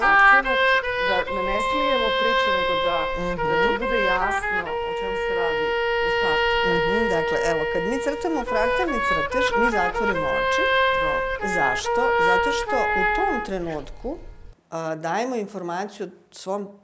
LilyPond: \new Staff \with { instrumentName = "oboe" } { \time 4/4 \tempo 4 = 142 g'4 c''4 b'4 c''4~ | c''1 | ais'4 c''4 g'8 gis'8 ais'4~ | ais'1~ |
ais'1 | b'4 cis''4 b'8 ais'8 gis'8 ais'8 | c''2. gis'4 | ais'2 gis'2 | }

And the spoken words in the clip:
akcenat, da ne slijemo priču, nego da, da to bude jasno o čemu se radi u startu. Ne? Mhm, dakle, evo, kad mi crtamo fraktalni crtež, mi zatvorimo oči. Dobro. Zašto? Zato što u tom trenutku a, dajemo informaciju o svom